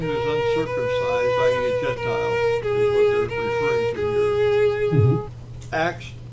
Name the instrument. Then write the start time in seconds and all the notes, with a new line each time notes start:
violin
0.00 A#4
0.66 B4
1.96 A#4
2.62 G#4
3.28 A#4
3.95 G#4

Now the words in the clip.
who is uncircumcised, i.e., a Gentile, is what they're referring to here, Mm-hmm. acts